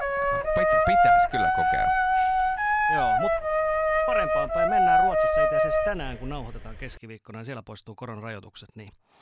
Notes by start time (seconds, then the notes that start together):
0.00 C#5
0.44 D#5
0.84 F5
1.30 F#5
2.57 G#5
2.97 F#5
3.18 E5
3.40 D#5
4.48 E5
4.68 F#5
5.10 D#5